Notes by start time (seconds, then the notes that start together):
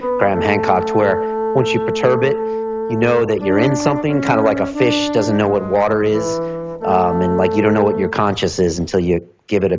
0.00 B3
0.31 A3
3.38 D4
4.06 C#4
4.73 D4
5.44 G#3
6.11 E3
6.80 A3